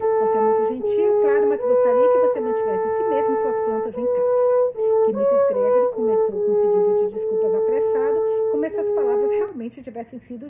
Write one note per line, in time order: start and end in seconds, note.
0.00 0.77 A4
0.80 1.58 G#4
1.58 2.34 B4
2.34 3.92 A4
3.93 4.72 B4
4.74 5.13 A4
5.13 5.53 C#5
5.53 5.92 B4
5.92 6.31 A4
6.31 7.10 G#4
7.12 8.70 A4
8.70 9.48 G#4